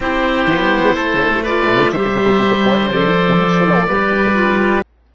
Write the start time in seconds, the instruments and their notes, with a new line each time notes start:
0.00 cello C4, clarinet E4, oboe G4 C5
0.49 cello B3
0.94 cello A3, oboe A4
1.42 clarinet F4, oboe B4 D5
1.91 cello G3, clarinet G4, oboe C5 E5
2.90 cello F3, clarinet A4, oboe D5
3.87 cello G3, clarinet G4, oboe B4
4.33 clarinet F4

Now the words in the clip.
¿Quién de ustedes, por mucho que se preocupe, puede añadir una sola hora al curso de su vida?